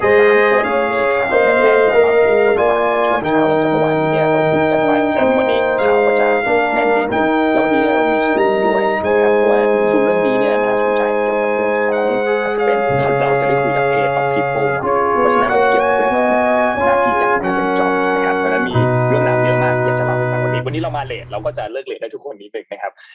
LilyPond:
<<
  \new Staff \with { instrumentName = "trumpet" } { \time 4/4 \tempo 4 = 93 dis''4 f''2. | gis''4 g''2.~ | g''4 f''2 g''4~ | g''4 ais''4 gis''2~ |
gis''2~ gis''8 fis''4 f''8~ | f''2. cis''4 | fis''8 gis''2~ gis''8 fis''4~ | fis''4 b'2. | }
  \new Staff \with { instrumentName = "horn" } { \time 4/4 c''4 cis''4 dis''2 | d''4 ais'2. | c''2 ais'2~ | ais'2 c''2~ |
c''2.~ c''8 cis''8~ | cis''2. gis'4 | cis''4 dis''4 cis''8 gis'8 ais'4~ | ais'4 fis'2. | }
  \new Staff \with { instrumentName = "trombone" } { \time 4/4 gis'2 c''4 ais'4 | f'4 dis'2.~ | dis'2 d'4 dis'4~ | dis'1~ |
dis'2. gis'4~ | gis'2. f'4 | fis'2 f'4 cis'4~ | cis'4 dis'2. | }
  \new Staff \with { instrumentName = "tuba" } { \time 4/4 gis4 cis'4 ais8 a8 ais8 gis8 | ais4 dis2 dis'8 d'8 | c'8 ais8 gis4 ais4 dis'4~ | dis'4 g4 gis2~ |
gis1 | cis2. cis'8 b8 | ais4 b4 cis'4 fis4~ | fis4 b,2. | }
>>